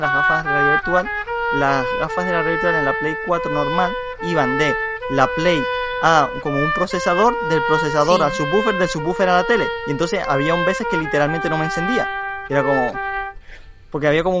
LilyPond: \new Staff \with { instrumentName = "oboe" } { \time 4/4 \tempo 4 = 144 fis'4 g'4 fis'8 gis'8 ais'4 | b'4 a'2. | b'2 a'2 | b'2.~ b'8 d''8~ |
d''8 c''4 ais'2 c''8~ | c''4. ais'2~ ais'8~ | ais'8 c''4. ais'8 gis'8 g'4~ | g'2 a'4 g'4 | }